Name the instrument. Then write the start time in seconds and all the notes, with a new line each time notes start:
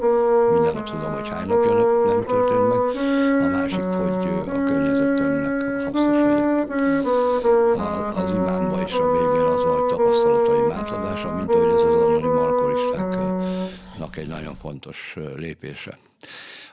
bassoon
0.00 A#3
0.73 G#3
1.47 A#3
2.26 B3
2.93 C#4
3.71 F#3
4.45 C#4
5.92 D4
6.68 C#4
7.03 B3
7.42 A#3
7.76 G#3
8.15 F#3
8.90 B3
9.96 A#3
10.74 G#3
11.46 A#3
12.20 B3
12.96 F#3